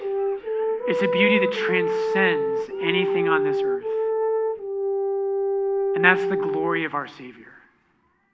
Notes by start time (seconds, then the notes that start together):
0.00 G4
0.42 A4
0.79 B4
1.53 A4
2.69 G4
3.81 A4
4.58 G4